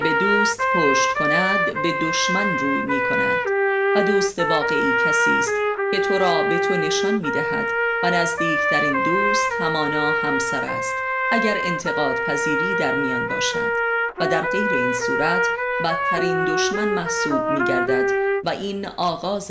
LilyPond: \new Staff \with { instrumentName = "trumpet" } { \time 4/4 \tempo 4 = 104 ais'4 c''4 d''4 c''4~ | c''4 b'4 g'4. a'8 | ais'4. gis'8 g'2~ | g'8 ais'2 d''4 c''8~ |
c''8 ais'2 c''4.~ | c''8 ais'2~ ais'8 b'8 ais'8~ | ais'8 fis'8 b'4 ais'4 b'8 cis''8 | fis'4 gis'8 ais'8 dis'8 f'8 g'4 | }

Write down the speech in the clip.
به دوست پشت کند به دشمن روی می کند و دوست واقعی کسی است که تو را به تو نشان می دهد و نزدیکترین دوست همانا همسر است اگر انتقاد پذیری در میان باشد. و در غیر این صورت بدترین دشمن محسوب می گردد و این آغاز